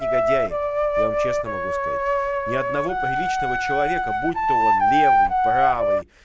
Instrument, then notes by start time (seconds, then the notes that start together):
flute
0.00 E5
0.50 D5
1.44 C#5
2.88 F#5
4.34 A5
4.80 G5
5.28 F#5
5.77 D5